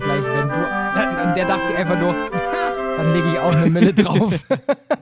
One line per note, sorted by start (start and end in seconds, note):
0.00 0.24 G3
0.00 0.43 G4
0.00 0.21 B4
0.00 0.91 D5
0.22 0.47 A3
0.22 0.45 A4
0.48 0.69 B3
0.48 0.68 D4
0.48 1.37 G4
0.68 0.92 G3
0.68 0.91 B3
0.92 1.14 C4
0.92 1.37 C4
0.92 1.15 E5
1.14 1.37 D4
1.14 1.37 F5
1.37 1.61 C3
1.37 1.81 E4
1.37 1.83 C5
1.37 2.29 G5
1.61 1.84 F3
1.81 2.07 G3
1.81 2.27 D4
1.81 2.06 B4
2.07 2.29 A3
2.07 2.30 C5
2.28 2.75 B3
2.28 3.64 G4
2.28 2.49 D5
2.28 2.75 F5
2.49 2.71 B4
2.75 3.64 C4
2.75 3.64 C5
2.75 2.96 E5
2.96 3.18 D5
3.22 3.64 E5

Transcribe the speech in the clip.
gleich, wenn du. Dann, und der dachte sich einfach nur, dann lege ich auch eine Mille drauf.